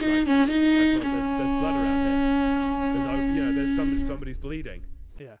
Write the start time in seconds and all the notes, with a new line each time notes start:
0.00 D#4
0.26 C#4
0.48 D#4
1.02 C#4